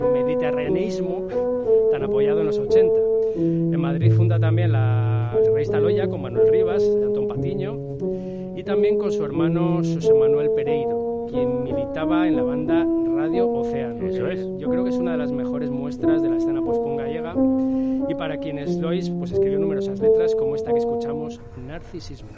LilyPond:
\new Staff \with { instrumentName = "tuba" } { \time 4/4 \tempo 4 = 90 b4 fis4 b8 a8 gis4 | a4 e4 a,2 | a8 gis8 fis8 a8 gis4 cis4 | fis4 gis4 e4 a4 |
ais4 b8 cis'8 dis'8 b8 e'4 | ais4 fis4 b2 | e'4 ais4 c'4 cis'4 | f4 g4 a4 ais4 | }